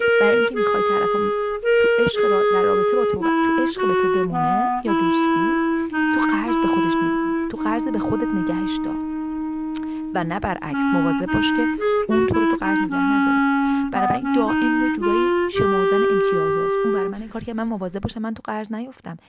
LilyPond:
\new Staff \with { instrumentName = "clarinet" } { \time 4/4 \tempo 4 = 112 ais'4 gis'2 ais'4 | gis'2 e'4 fis'4 | b4 e'2 dis'4 | e'2 dis'2~ |
dis'1 | cis'4 dis'4 gis'8 fis'8 e'8 dis'8 | cis'2 b8 cis'8 dis'4 | f'4 g'2. | }